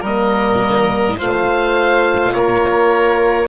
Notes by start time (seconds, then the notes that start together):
0.00 G3 A#4 D#5
0.06 A#3
1.16 A3 F4 C5 F5
2.32 A#3 A#4 C#5